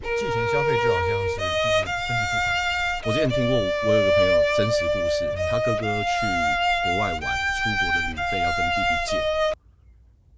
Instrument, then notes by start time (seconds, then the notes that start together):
violin
0.03 A#4
1.38 D#5
1.86 F5
3.02 D#5
3.30 D5
5.36 D#5
5.82 F5
7.20 G5
8.16 F5
9.07 D#5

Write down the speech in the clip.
借钱消费就好像是就是分期付款嘛。我之前听过，我有一个朋友真实故事，嗯、他哥哥去国外玩，出国的旅费要跟弟弟借，